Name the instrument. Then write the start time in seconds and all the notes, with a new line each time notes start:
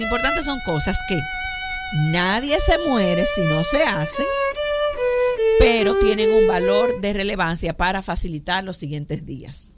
violin
0.00 E5
0.41 F#5
2.48 D5
4.13 C#5
4.55 D5
4.97 B4
5.36 A4
5.79 G4
6.18 A4
6.59 B4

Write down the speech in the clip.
Importantes son cosas que nadie se muere si no se hacen, pero tienen un valor de relevancia para facilitar los siguientes días.